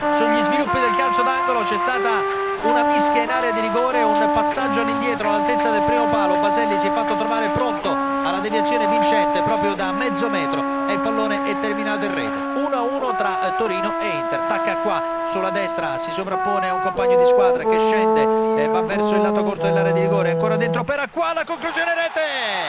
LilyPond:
\new Staff \with { instrumentName = "trombone" } { \time 4/4 \tempo 4 = 92 d'4 f'2 g'4 | d'4 e'4 d'4 cis'4 | d'1 | cis'4 d'2 cis'4~ |
cis'1 | fis'4 e'2.~ | e'4 fis'4 b4 a4~ | a4 gis4 e2 | }